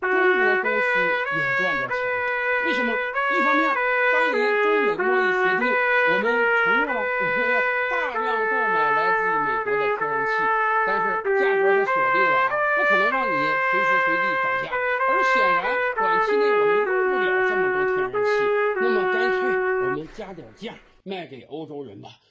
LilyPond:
\new Staff \with { instrumentName = "trumpet" } { \time 4/4 \tempo 4 = 96 fis'4 b'4 cis''4 b'4~ | b'4 cis''4 b'4 gis'4 | fis'4 b'4 ais'4 b'4~ | b'4 a'2~ a'8 gis'8 |
a'2 g'4 c''4 | d''4 c''2~ c''8 b'8 | c''4 b'8 a'8 gis'4 fis'4~ | fis'4 gis'4 fis'2 | }